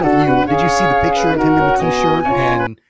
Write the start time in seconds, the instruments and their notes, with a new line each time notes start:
0.00 tuba D4, saxophone F#4, oboe A4, flute F#5
0.26 oboe B4
0.46 tuba C#4, saxophone G#4, oboe C#5, flute F5
1.15 oboe B4
1.32 tuba D#4, saxophone F#4, oboe A#4, flute F#5
1.59 tuba C#4
1.78 tuba B3, oboe D#5, flute G#5
2.23 tuba C#4, saxophone F4, oboe C#5
2.58 oboe B4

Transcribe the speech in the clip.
know if you did you see the picture of him in the t-shirt I and